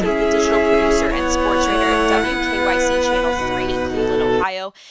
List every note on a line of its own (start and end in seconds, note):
0.00 1.11 C#4
0.00 3.33 E4
0.00 1.10 G#4
0.00 1.14 E5
1.10 1.66 B3
1.10 2.21 C#5
1.10 4.44 F#5
1.69 2.25 A3
2.22 3.37 B3
2.22 3.89 B4
3.37 4.44 B2
3.37 4.44 D#4
3.95 4.44 A4